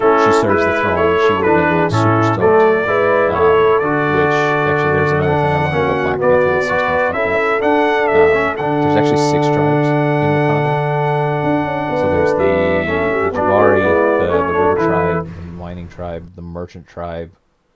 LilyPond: <<
  \new Staff \with { instrumentName = "trumpet" } { \time 4/4 \tempo 4 = 126 a'4 b'4 cis''4 b'4 | a'4 d''2 cis''4 | d''2. fis''4~ | fis''4 d''2 e''4 |
fis''4 e''4 fis''2~ | fis''1~ | fis''2 e''2 | d''2 cis''4 b'4 | }
  \new Staff \with { instrumentName = "horn" } { \time 4/4 e'2~ e'8 a'4 gis'8 | e'4 a'4 b'4 a'4~ | a'1 | fis'2 b'4 a'4~ |
a'1~ | a'1~ | a'4 b'2 a'8 g'8 | fis'4 e'4 a'2 | }
  \new Staff \with { instrumentName = "trombone" } { \time 4/4 cis'4 e'2 d'4 | cis'4 a4 e'2 | fis'2. d'4 | cis'4 b4 fis'4 e'4 |
d'4. cis'8 d'2~ | d'1~ | d'2. cis'4 | d'8 cis'8 b4 cis'8 d'8 e'4 | }
  \new Staff \with { instrumentName = "tuba" } { \time 4/4 a4 gis4 a4 e4 | a,4 fis4 gis4 a4 | d1 | ais4 b2 cis'4 |
d'4 a4 d2~ | d1 | d'8 cis'8 b8 a8 g4 a4 | b8 a8 gis4 a4 e4 | }
>>